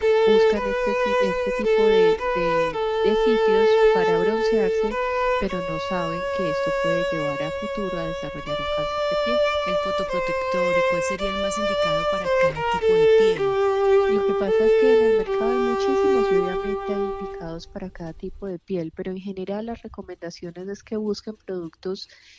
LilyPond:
\new Staff \with { instrumentName = "violin" } { \time 4/4 \tempo 4 = 110 a'4 b'2 a'4 | b'4 a'2.~ | a'4 b'4 cis''2~ | cis''2.~ cis''8 d''8~ |
d''2~ d''8 c''4.~ | c''8 d''2 c''8 ais'8 a'8~ | a'8 g'2 a'4. | g'1 | }